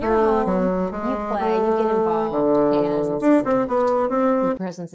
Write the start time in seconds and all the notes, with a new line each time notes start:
0.01 A3
0.45 F#3
0.91 G#3
1.39 A3
2.30 D3
3.20 D4
3.44 C4
3.67 B3
4.09 C4